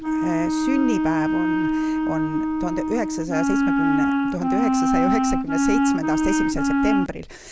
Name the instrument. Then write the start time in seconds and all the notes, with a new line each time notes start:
clarinet
0.00 D#4
3.27 C#4
4.38 C4
5.44 C#4
5.99 D#4
6.53 C#4